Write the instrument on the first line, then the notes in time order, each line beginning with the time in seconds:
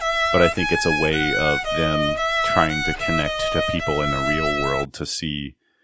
violin
0.00 E5
0.56 G#5
1.12 F#5
1.64 D#5
2.16 E5
2.69 F#5
3.00 E5
3.24 D#5
3.79 E5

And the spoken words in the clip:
But I think it's a way of them trying to connect to people in the real world to see